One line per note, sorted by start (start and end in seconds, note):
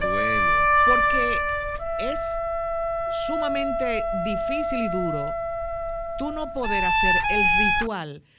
0.00 1.79 D5
1.79 6.63 E5
6.63 7.23 A5
7.23 7.83 G#5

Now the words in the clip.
duelo. Porque es sumamente difícil y duro tú no poder hacer el ritual